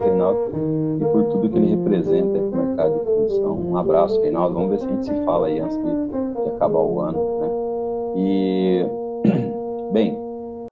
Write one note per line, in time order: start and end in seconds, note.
0.00 0.51 A#3
0.52 1.00 D#3
1.00 1.51 A#3
1.52 2.02 F3
2.05 2.52 G3
2.52 2.77 C4
2.79 3.04 A#3
3.04 3.28 A3
3.28 3.54 G3
3.56 3.81 F3
3.84 4.07 G3
4.07 4.31 A3
4.31 4.56 F3
4.57 4.80 A#3
4.80 5.05 C4
5.06 5.32 D4
5.35 5.60 A#3
5.61 5.83 D#4
5.83 6.09 D4
6.12 6.34 C4
6.34 6.60 A#3
6.64 6.86 G#3
6.86 7.11 F3
7.13 10.68 A#3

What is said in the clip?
Reinaldo e por tudo que ele representa para o mercado de fundição. Um abraço, Reinaldo, vamos ver se a gente se fala aí antes de, de acabar o ano, né? E, bem,